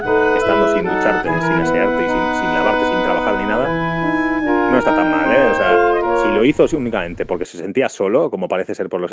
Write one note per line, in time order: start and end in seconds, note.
0.00 0.45 A3
0.00 0.42 D#4
0.00 0.83 B4
0.00 0.40 F#5
0.40 0.81 G#3
0.40 0.82 E4
0.40 0.80 E5
0.81 1.21 F#3
0.81 1.23 D#4
0.81 1.23 A4
0.81 1.25 F#5
1.23 1.61 E3
1.23 2.03 E4
1.23 1.41 G#4
1.23 1.60 G#5
1.41 1.60 A#4
1.60 3.61 B3
1.60 4.40 B4
1.60 3.60 F#5
2.03 3.62 D#4
3.62 4.02 E3
3.62 4.42 E4
3.62 4.83 G#5
4.02 4.41 D#4
4.41 4.81 D4
4.41 4.81 F4
4.41 5.24 A#4
4.81 5.61 D#4
4.81 5.06 D#4
4.81 5.62 G5
5.06 5.22 D4
5.22 5.39 C4
5.22 6.01 C5
5.39 5.59 A#3
5.62 6.03 A3
5.62 6.44 F4
5.62 5.92 F5
5.92 6.02 D#5
6.01 6.43 A#3
6.01 6.41 A#4
6.01 6.45 C#5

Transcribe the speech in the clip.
estando sin ducharte, sin asearte y sin, sin lavarte, sin trabajar ni nada, no está tan mal, ¿eh? O sea, si lo hizo únicamente porque se sentía solo, como parece ser por los